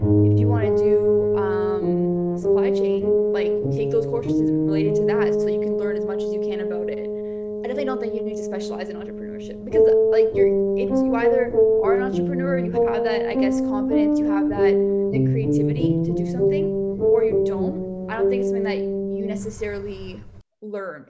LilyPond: \new Staff \with { instrumentName = "tuba" } { \time 4/4 \tempo 4 = 99 gis,4 gis2 f4 | g4 gis4 cis4 dis4 | gis1~ | gis1 |
a4 g4 c'8 ais8 a8 g8 | f4 ais4 c'4 d'4 | g4 c8 d8 e8 f8 g4 | a8 g8 fis4 g2 | }